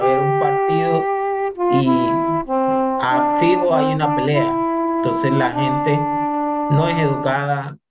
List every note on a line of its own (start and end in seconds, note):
0.00 1.52 G4
1.54 1.82 F4
1.82 2.44 E4
2.44 3.06 C4
3.08 3.67 D4
3.67 3.98 C4
3.98 4.29 D4
4.29 5.50 E4
5.50 7.34 D4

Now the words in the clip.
ver un partido y a fijo hay una pelea. Entonces la gente no es educada,